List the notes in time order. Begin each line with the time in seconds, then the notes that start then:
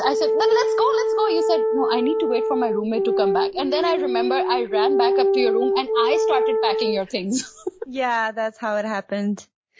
0.00 A4
2.93 G4
3.54 F#4
4.68 G4
5.84 A4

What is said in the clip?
I said, then let's go, let's go. You said, no, I need to wait for my roommate to come back. And then I remember I ran back up to your room and I started packing your things. Yeah, that's how it happened.